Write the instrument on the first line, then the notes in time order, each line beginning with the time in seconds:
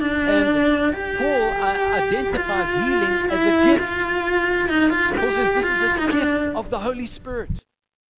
cello
0.00 D4
0.92 G4
2.36 F4
3.29 E4
3.78 F4
4.68 D#4
4.90 F4
5.17 G4
5.62 F4
5.98 D#4
6.10 D4